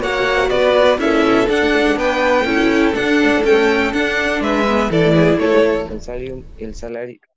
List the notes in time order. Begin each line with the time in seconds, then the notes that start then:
0.00 A#3 F#4 C#5 F#5
0.49 B3 B4 D5
0.98 C#4 E4 A4 E5
1.46 D4 F#5
1.96 B3 B4 G5
2.44 C#4 E4 A4
2.93 D4 F#5
3.44 A3 C#4 G5
3.92 D4 F#5
4.40 G#3 B4 E5
4.67 B3
4.90 E3 E4 A4 D5
5.14 G#4
5.36 A3 A4 C#5